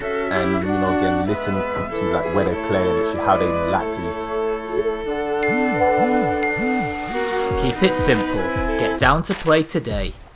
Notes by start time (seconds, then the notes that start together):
0.00 C#4 F#4 A4 E5
0.30 E4 G4
0.62 D4 F#4 F#5
1.25 G#3 B3 B4 E5
1.89 E3 E4 A4
2.22 G#4
2.51 A3 A4 C#5
3.14 G#3 B4 D5
3.77 A3 A4 C#5
5.04 D3 D4 F#5
7.09 A#3 F#4
7.39 C#4
7.73 B3 D#4 B4
8.34 C4 E4 G#5
8.66 A4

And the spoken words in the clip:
and you know again listen to like where they play and literally how they like to keep it simple. Get down to play today.